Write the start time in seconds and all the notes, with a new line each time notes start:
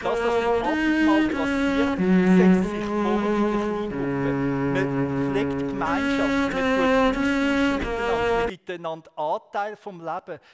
0.01 A#3
0.64 D#4
1.32 C#4
1.97 F#3
2.62 G#3
3.90 C#3
5.86 C#4
6.52 C4
7.14 C#4
7.83 A#3